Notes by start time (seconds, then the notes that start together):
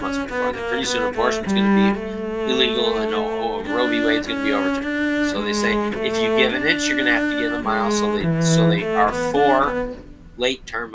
0.00 C#4
0.29 B3
0.54 A#3
0.85 B3
1.14 A3
1.46 G3
1.95 A3
3.66 D4
4.27 C#4
4.82 D4
5.35 G#3
5.94 A3
6.50 D4
7.64 G#3
8.22 E3
8.80 A3
9.09 B3
9.34 D4
9.64 B3